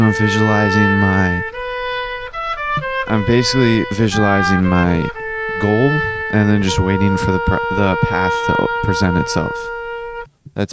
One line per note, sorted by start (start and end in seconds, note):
0.00 1.52 A4
1.52 2.29 B4
2.32 2.56 E5
2.56 2.81 D5
2.81 3.05 C5
3.05 4.08 B4
4.10 4.62 G4
4.63 4.86 C5
4.86 5.12 A#4
5.14 6.66 A4
6.66 10.25 A#4